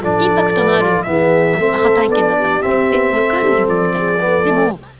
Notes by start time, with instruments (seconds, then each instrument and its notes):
0.00 tuba F3, trombone D4, horn A4, trumpet D5
0.53 trombone B3
0.80 trombone F4
1.02 tuba E3, trombone B3, trumpet E5
1.09 horn G#4
1.58 tuba A3, trombone C4, horn A4
2.07 tuba B3, trombone D4, trumpet D5
2.37 horn G4
2.62 trombone C4, tuba C4, trumpet E5
2.90 tuba B3
3.13 tuba A3, horn A4
3.41 tuba G3
3.67 tuba F3, trumpet D5
3.96 horn G#4
4.20 trombone B3, horn A4
4.44 trombone A3